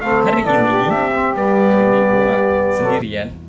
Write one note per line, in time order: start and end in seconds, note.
0.00 0.44 A3
0.00 0.43 C4
0.00 0.68 A4
0.00 0.23 F5
0.25 0.45 E5
0.43 0.89 B3
0.43 1.11 D4
0.43 0.89 D5
0.68 2.80 G4
0.89 1.34 C4
0.89 1.34 E5
1.14 1.36 C4
1.34 2.79 G3
1.34 3.02 B3
1.34 3.02 D5
2.79 3.02 F#3
2.79 3.02 A4